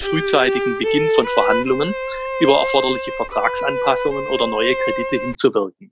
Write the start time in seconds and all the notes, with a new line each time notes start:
0.02 G4
0.82 A4
1.23 B4
1.64 C5
3.31 B4
4.10 C5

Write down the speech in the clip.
frühzeitigen Beginn von Verhandlungen über erforderliche Vertragsanpassungen oder neue Kredite hinzuwirken.